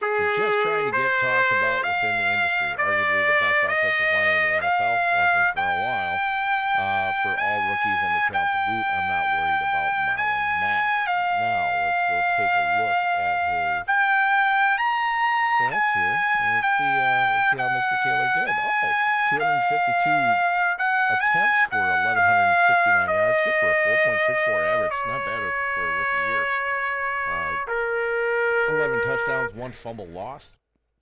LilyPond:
\new Staff \with { instrumentName = "trumpet" } { \time 4/4 \tempo 4 = 65 gis'4 c''4 f''4 d''4 | dis''4 f''4 g''2 | gis''4 g''2 gis''4 | f''2. g''4 |
ais''4 gis''4 g''4 fis''4 | gis''4 f''4. fis''8 gis''8 fis''8 | f''4 dis''2 cis''4~ | cis''2 ais'2 | }